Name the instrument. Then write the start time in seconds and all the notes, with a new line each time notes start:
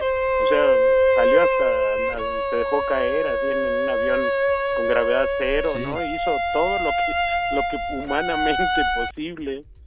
violin
0.00 C5
2.18 C#5
5.94 F5
8.07 F#5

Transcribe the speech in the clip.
O sea, salió hasta, se dejó caer así en, un avión con gravedad cero, ¿no? Hizo todo lo que lo que humanamente posible